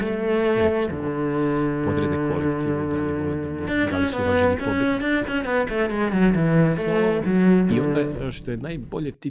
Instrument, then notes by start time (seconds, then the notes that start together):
cello
0.00 A3
0.90 D3
3.67 D4
3.90 C#4
4.12 B3
4.59 C#4
5.01 D4
5.27 C#4
5.44 B3
5.69 A3
5.90 G#3
6.12 F#3
6.35 E3
6.77 A3
7.25 F#3
7.70 D3